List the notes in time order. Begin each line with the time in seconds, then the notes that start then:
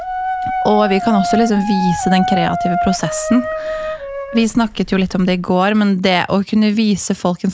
0.00 F#5
0.99 F5
1.50 G#5
1.99 F#5
2.48 F5
2.99 D#5
3.97 C#5